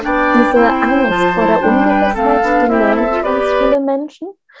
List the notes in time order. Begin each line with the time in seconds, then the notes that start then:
0.00 B3 D4 D5 G5
0.53 C4 E4 C5
1.07 F3 F4 A5
1.37 E4
1.58 D4 G5
1.64 G3
1.87 B4
2.14 A3 C4 A4 F5
2.42 B3 D4
2.67 C4 E4 G4 E5
2.95 A4
3.11 F4
3.21 B3 G4 B4 D5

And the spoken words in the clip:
diese Angst vor der Ungewissheit, die lähmt ganz viele Menschen.